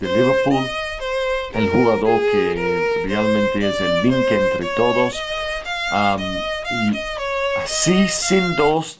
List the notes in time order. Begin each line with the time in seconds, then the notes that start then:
0.03 C5
0.50 D#5
0.99 C5
1.53 A#4
2.04 G#4
2.55 A#4
3.08 C5
3.60 D5
4.09 C5
4.61 C#5
5.12 D#5
5.64 F5
6.17 D#5
6.64 F5
6.93 D#5
7.18 C#5
7.67 D#5
8.21 F5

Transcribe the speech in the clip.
de Liverpool, el jugador que realmente es el link entre todos. y así, sin dos